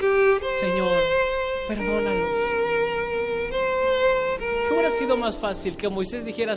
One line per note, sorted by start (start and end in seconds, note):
0.00 0.41 G4
0.41 1.73 C5
1.78 3.50 A#4
3.50 4.38 C5
4.39 5.27 A#4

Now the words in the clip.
Señor, perdónalos. ¿Qué hubiera sido más fácil que Moisés dijera,